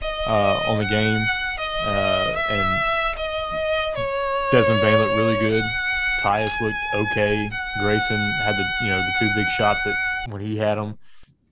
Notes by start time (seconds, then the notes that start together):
0.01 D#5
0.80 F#5
1.57 D#5
2.36 E5
3.16 D#5
3.95 C#5
5.50 F#5
6.32 G#5
7.50 F#5